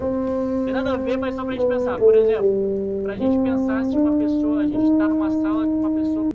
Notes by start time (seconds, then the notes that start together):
0.00 C4
1.56 B3
1.99 A3
2.38 G3
3.19 C4
3.92 D4
4.74 D#4